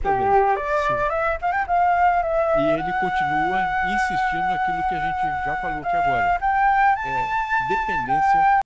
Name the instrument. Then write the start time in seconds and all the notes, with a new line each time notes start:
flute
0.04 G4
0.56 D5
1.09 E5
1.41 F5
1.52 G5
1.67 F5
2.22 E5
2.77 F#5
5.83 F5
6.40 G5
6.95 A5
8.07 G5